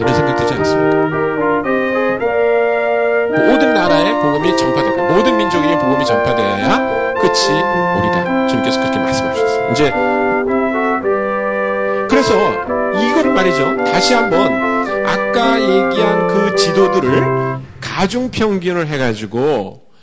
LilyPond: <<
  \new Staff \with { instrumentName = "trumpet" } { \time 4/4 \tempo 4 = 109 ais'2. dis''4 | f''2 g''4 ais''4~ | ais''4 a''2 g''4~ | g''4 a''2 g''4~ |
g''4 f''2 e''4 | d''2 c''4 d''4 | e''4 f''4 e''4 d''4 | e''8 f''8 d''2 c''4 | }
  \new Staff \with { instrumentName = "horn" } { \time 4/4 f'4 g'4 ais'4 c''4 | d''2 dis''4 d''4 | c''2 d''2 | c''1~ |
c''2 g'4. a'8 | b'2 a'4 g'4~ | g'2~ g'8 a'8 b'4 | c''2 b'4 g'4 | }
  \new Staff \with { instrumentName = "trombone" } { \time 4/4 d'4 dis'4 g'8 f'8 g'8 gis'8 | ais'2. f'4 | g'4 f'2. | e'4 f'2 e'4~ |
e'2 d'4 e'8 fis'8 | g'2 e'8 f'8 e'8 d'8 | c'4 d'4 e'8 f'8 g'4~ | g'4 a'4 g'8 f'8 e'4 | }
  \new Staff \with { instrumentName = "tuba" } { \time 4/4 ais4 dis4 dis'8 d'8 c'4 | ais2 dis'4 d'4 | e'4 f'8 e'8 d'8 c'8 ais4 | c'8 ais8 a8 g8 f4 c'4~ |
c'4 a4 b4 c'4 | g2 a4 b4 | c'4 b4 c'4 g4 | c'4 f4 g4 c4 | }
>>